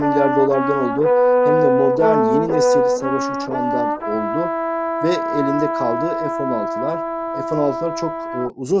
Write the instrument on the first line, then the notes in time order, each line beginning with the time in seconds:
trombone
0.00 D4
0.50 C#4
1.02 B3
1.99 A3
2.50 B3
3.00 C#4
3.52 D4
4.00 E4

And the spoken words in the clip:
milyar dolardan oldu hem de modern yeni nesil savaş uçağından oldu ve elinde kaldı F-16'lar. F-16'lar çok e, uzun